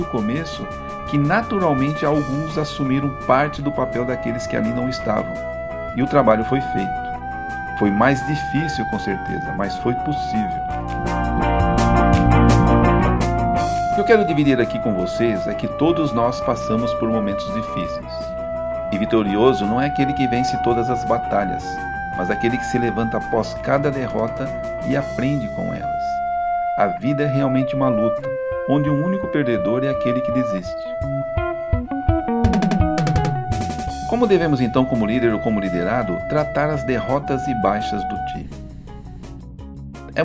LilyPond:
\new Staff \with { instrumentName = "flute" } { \time 4/4 \tempo 4 = 50 d''2. e''4~ | e''4 fis''4 g''2 | fis''4 g''2 f''4 | e''4 d''2 e''4 |
fis''2 g''4. e''8~ | e''4. f''4 e''8 d''8 c''8~ | c''8 d''4 e''4 fis''4.~ | fis''4 e''2 fis''4 | }